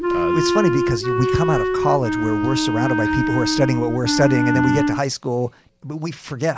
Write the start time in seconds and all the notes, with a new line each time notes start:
0.00 F4
1.00 F#4
2.00 D#4
4.01 D4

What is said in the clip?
Uh, it's funny because we come out of college where we're surrounded by people who are studying what we're studying, and then we get to high school, but we forget